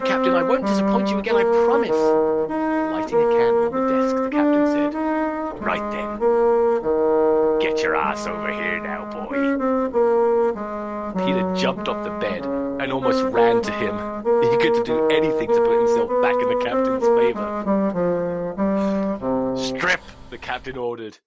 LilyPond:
\new Staff \with { instrumentName = "bassoon" } { \time 4/4 \tempo 4 = 97 c'4 g4 ais4 dis4 | dis'4 ais4 c'4 d'4 | dis'4 gis4 ais4 dis4~ | dis4 gis2 cis'8 c'8 |
ais4 gis4 fis4 gis4 | cis4 c'8 ais8 gis4 ais4 | dis4 ais4 b4 c'8 ais8 | gis8 g8 f4 g4 c4 | }